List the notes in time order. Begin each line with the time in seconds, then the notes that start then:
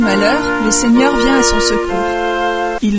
0.00 A#2 D4 F4 A#4
0.92 A#3 F4 A#4 D5
1.87 A3 C5 F5